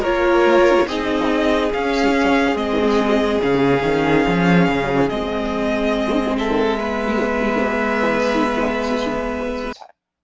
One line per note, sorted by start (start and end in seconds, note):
0.00 0.86 A#3
0.00 0.87 F4
0.00 0.85 A#4
0.00 0.87 C#5
0.86 1.71 C4
0.86 1.71 D#4
0.86 6.36 G#4
0.86 1.72 D#5
1.72 2.54 C#4
1.72 2.56 C#4
1.72 2.56 F5
2.54 3.39 G#3
2.54 3.40 C4
2.54 3.41 D#5
3.41 3.83 C#3
3.41 5.10 C#4
3.41 5.09 F5
3.83 4.25 D#3
4.27 4.67 F3
4.67 5.10 C#3
5.09 9.73 G#3
5.09 6.79 C4
5.09 6.36 D#5
6.38 6.79 A4
6.38 9.73 E5
6.79 9.73 B3
6.79 9.73 B4